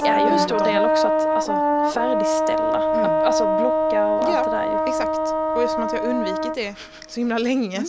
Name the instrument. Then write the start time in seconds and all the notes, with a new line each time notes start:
trombone
0.00 D4
0.50 D#4
1.46 D4
1.96 D#4